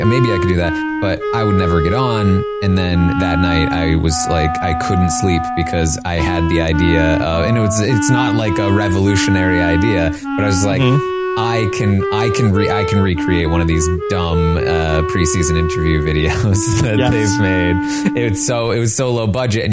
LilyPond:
\new Staff \with { instrumentName = "clarinet" } { \time 4/4 \tempo 4 = 103 f'4 dis'4 gis'2~ | gis'4 cis'2 b4~ | b2~ b8 e'4 d'8~ | d'8 a4 d'4 e'4 d'8~ |
d'4. cis'4 fis'4.~ | fis'8 g'4 a'4 d'8 e'8 fis'8 | gis'8 a'8 g'8 fis'2~ fis'8~ | fis'16 e'8. d'2. | }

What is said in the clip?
maybe I could do that, but I would never get on. And then that night I was like, I couldn't sleep because I had the idea of, and it was, it's not like a revolutionary idea, but I was like, mm-hmm. I can I can re, I can recreate one of these dumb uh, preseason interview videos that yes. they've made. It's so it was so low budget, and